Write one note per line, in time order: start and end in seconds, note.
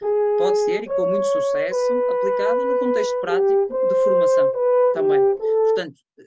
0.01 0.86 G#4
0.86 1.70 C#5
1.70 3.27 B4
3.27 3.69 G4
3.70 4.53 C5
4.53 4.94 B4
4.94 5.37 G4
5.39 5.81 A4